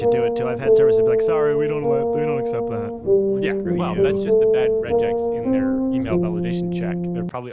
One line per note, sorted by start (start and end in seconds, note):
0.00 0.61 A#3
0.63 1.82 A3
1.82 3.03 A#3
3.04 3.64 G3
3.64 3.95 F3
3.96 4.26 G3
4.26 4.86 A3
4.88 5.44 A#3
5.44 6.05 C4
6.09 7.29 F3